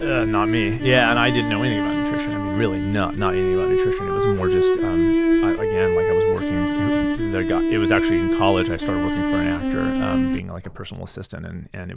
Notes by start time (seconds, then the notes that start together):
0.00 E4
0.79 D4
3.18 F#4
3.97 G4
4.39 F#4
4.77 E4
5.57 A4
6.39 D4
7.18 E4
8.80 D4
9.59 C4